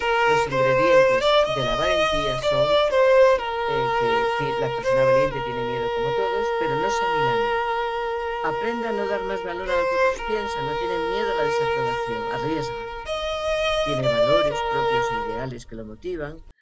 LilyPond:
\new Staff \with { instrumentName = "violin" } { \time 4/4 \tempo 4 = 124 ais'4 c''4. d''8 dis''4~ | dis''4 d''4 c''4 ais'4~ | ais'2 c''4 ais'4~ | ais'1~ |
ais'1 | c''4 ais'2.~ | ais'2. dis''4~ | dis''4 d''4 ais'2 | }